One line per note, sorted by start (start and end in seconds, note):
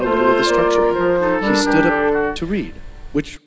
0.00 0.47 A3
0.00 1.18 F4
0.00 0.45 C5
0.00 0.71 C5
0.45 0.94 A#3
0.45 0.92 D5
0.71 1.18 A#4
0.94 1.40 F3
0.94 1.41 C5
1.18 1.41 D#4
1.18 1.65 A4
1.40 1.64 G3
1.40 2.37 D4
1.40 1.88 A#4
1.65 1.87 G2
1.65 2.12 G4
1.87 2.33 D3
1.87 2.34 A4
2.12 2.36 F#4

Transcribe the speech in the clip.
a little of the structure here. He stood up to read, which